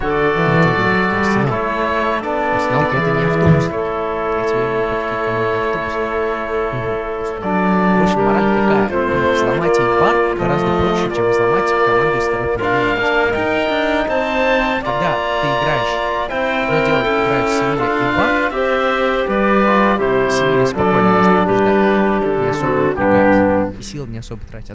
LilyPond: <<
  \new Staff \with { instrumentName = "oboe" } { \time 4/4 \tempo 4 = 81 d''2 cis''4 d''4~ | d''4 cis''2.~ | cis''2 d''4 ais'4 | c''4 d''4 dis''4 d''4~ |
d''4 f''4 g''4 a''4 | ais''2 g''2 | f''4 e''4 d''4 c''4 | d''4 b'4 a'4 g'4 | }
  \new Staff \with { instrumentName = "clarinet" } { \time 4/4 a'1 | gis'4 a'2.~ | a'2. g'4 | f'1~ |
f'4 ais'2 c''4 | d''2 c''8 ais'8 a'4~ | a'8 b'8 c''4 b'4 g'4 | a'4 g'4. fis'8 d'4 | }
  \new Staff \with { instrumentName = "trombone" } { \time 4/4 fis'2 e'4 d'4 | e'1~ | e'2 d'2 | c'4 ais4 f4 ais4~ |
ais4 f'8 d'8 dis'2 | f'2 e'2 | f'4 g'4. f'8 e'4 | d'2~ d'8 c'8 b4 | }
  \new Staff \with { instrumentName = "cello" } { \time 4/4 d8 e8 fis8 g8 a4 b4 | e4 a2.~ | a2 fis4 g4 | a4 ais4 a4 ais4~ |
ais4 d'8 ais8 dis'8 d'8 c'4 | ais2 c'4 cis'4 | d'4 c'4 g4 c4 | fis4 g4 d4 g,4 | }
>>